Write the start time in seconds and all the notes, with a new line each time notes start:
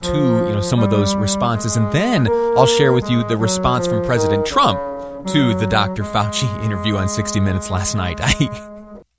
0.02 F3
0.75 G3
1.53 G#3
2.25 A#3
3.00 G#3
3.39 F#3
3.75 F3
4.13 D#3
4.49 C#3
5.23 F#3
5.98 G#3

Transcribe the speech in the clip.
to you know some of those responses. And then I'll share with you the response from President Trump to the Dr. Fauci interview on 60 Minutes last night. I.